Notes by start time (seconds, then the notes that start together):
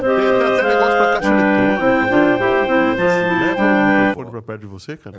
0.00 C4 G4 C5 D#5
0.60 G#3 G#4 F5
1.19 G3 D4 B4 G5
1.77 C4 E4 C5
2.09 D4 F4
2.38 E4 G4
2.67 C4 E4
2.97 F3 F4 A5
3.26 E4
3.55 G3 D4 G5
3.86 B4